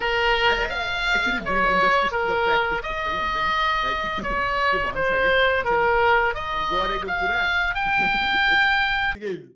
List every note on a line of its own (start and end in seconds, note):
0.00 0.68 A#4
0.69 1.40 F5
1.45 2.11 C#5
2.11 2.82 A#4
2.82 4.22 D#5
4.22 4.93 C#5
4.94 5.64 C5
5.64 6.34 A#4
6.34 7.05 D#5
7.07 7.75 F5
7.75 9.15 G5